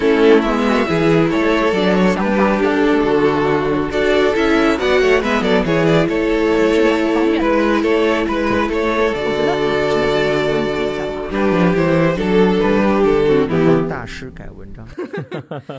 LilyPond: <<
  \new Staff \with { instrumentName = "violin" } { \time 4/4 \tempo 4 = 138 a'4 e''2 cis''4 | d''8 cis''8 b'4 a'2~ | a'4 d''4 e''4 fis''4 | e''8 d''8 cis''8 d''8 cis''2~ |
cis''4 b'4 cis''4 b'4 | cis''4 d''2.~ | d''2 b'4 c''4 | a'4 b'4 a'4 g'4 | }
  \new Staff \with { instrumentName = "violin" } { \time 4/4 e'4. fis'8 gis'4 a'4~ | a'4 g'2 fis'4~ | fis'4 a'2 d''8 cis''8 | b'8 a'8 gis'4 a'2~ |
a'4 b'4 a'4 b'4 | a'1~ | a'2 g'2 | a'4. g'4 fis'8 e'4 | }
  \new Staff \with { instrumentName = "viola" } { \time 4/4 cis'4 b4 e'2 | d'1~ | d'4 fis'4 e'4 fis'4 | b4 e'2.~ |
e'1~ | e'4 fis'2.~ | fis'2 d'4 e'4 | d'2~ d'8 c'8 b4 | }
  \new Staff \with { instrumentName = "cello" } { \time 4/4 a4 gis4 e4 a4 | fis4 g4 d'4 d4~ | d4 d'4 cis'4 b8 a8 | gis8 fis8 e4 a2~ |
a4 gis4 a4 gis4 | a4 d2.~ | d2 g8 f8 e4 | fis4 g4 d4 e4 | }
>>